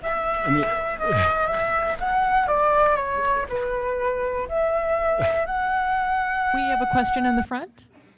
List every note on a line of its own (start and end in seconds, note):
0.02 0.98 E5
0.98 1.47 D#5
1.47 1.96 E5
1.99 2.47 F#5
2.47 2.96 D5
2.96 3.45 C#5
3.48 4.48 B4
4.48 5.46 E5
5.46 7.44 F#5